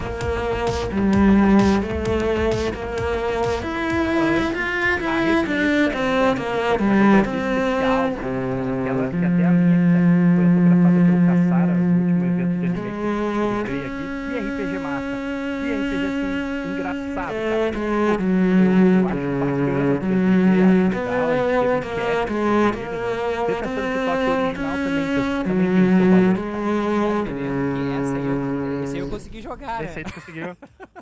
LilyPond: \new Staff \with { instrumentName = "cello" } { \time 4/4 \tempo 4 = 66 ais4 g4 a4 ais4 | e'4 f'8 e'8 d'8 c'8 ais8 g8 | c'4 c4 f2~ | f2 gis4 cis'4~ |
cis'2. a8 gis8 | fis4 cis4 fis4 b4 | ais8 gis8 ais4 c'4 cis'4 | fis4 gis4 cis2 | }